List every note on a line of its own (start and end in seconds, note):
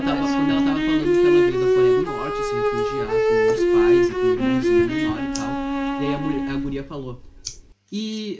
0.00 0.76 C#4
0.76 1.02 D#4
1.04 1.52 F4
1.52 2.03 F#4
2.05 3.09 G#4
3.09 3.58 A4
3.58 4.09 F4
4.11 4.37 F#4
4.38 4.62 C4
4.62 4.88 F4
4.88 5.14 D#4
5.15 6.71 C#4